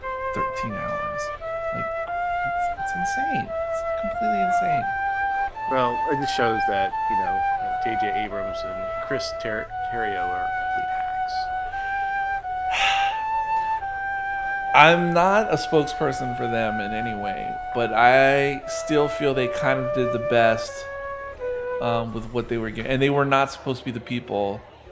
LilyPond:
\new Staff \with { instrumentName = "flute" } { \time 4/4 \tempo 4 = 87 c''4 d''4 e''4 f''4 | g''4 e''4 f''4 g''4 | a''4 g''4 a''8 g''8 fis''4 | e''2 fis''2~ |
fis''4 g''4 fis''8 g''8 a''4 | g''2 fis''2~ | fis''2. e''4 | d''2 cis''4 b'4 | }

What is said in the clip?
Thirteen hours, like it's, it's insane. It's completely insane. Well, it just shows that you know J.J. Abrams and Chris Ter- Terrio are. I'm not a spokesperson for them in any way, but I still feel they kind of did the best um, with what they were getting, and they were not supposed to be the people